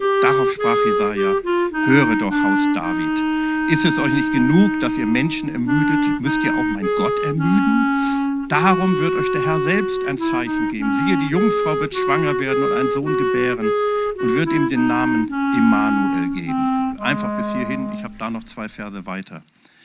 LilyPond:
\new Staff \with { instrumentName = "clarinet" } { \time 4/4 \tempo 4 = 106 g'4 gis'4 g'8 f'8 dis'4 | d'4 dis'2.~ | dis'2 d'4 dis'4 | gis'4 cis'2 fis'4~ |
fis'2 e'8 dis'8 cis'4 | gis'4 fis'4 gis'4 fis'4 | gis'4 fis'8 e'8 dis'4 cis'4~ | cis'4 c'4 gis2 | }